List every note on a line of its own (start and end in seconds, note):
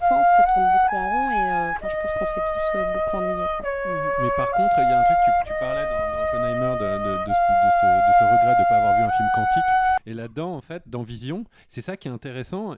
0.00 0.45 F5
0.45 0.88 F#5
0.88 1.79 G#5
1.81 3.62 D#5
3.62 4.52 C#5
4.52 5.43 F5
5.45 7.26 D#5
7.26 9.07 F5
9.07 9.98 F#5